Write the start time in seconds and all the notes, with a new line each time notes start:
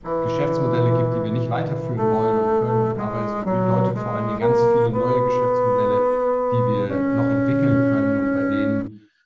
0.04 E3
1.96 A3
2.97 G#3
3.44 F#3
3.94 G#3
4.39 A#3
4.92 B3
6.87 C#4